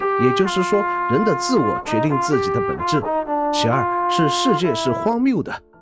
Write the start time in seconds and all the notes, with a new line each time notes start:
0.00 G4
0.45 F4
1.86 D#4
2.10 F4
2.31 G4
2.78 F4
3.04 D#4
3.26 D4
3.70 F4
4.63 E4